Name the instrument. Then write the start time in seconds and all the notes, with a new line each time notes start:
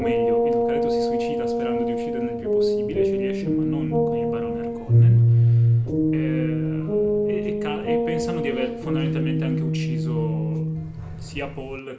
tuba
0.00 A#3
2.43 G#3
2.94 G3
3.42 D#3
3.90 A#3
4.88 A#2
5.89 D#3
6.87 G#3
7.84 A#3
8.83 D#3